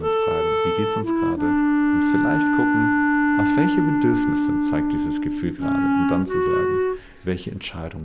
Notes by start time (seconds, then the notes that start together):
0.00 A4
1.03 E4
1.35 D4
5.57 C#4
6.26 F#4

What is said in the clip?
wir uns fragen, wie geht es uns gerade? Und vielleicht gucken, auf welche Bedürfnisse zeigt dieses Gefühl gerade? Und dann zu sagen, welche Entscheidung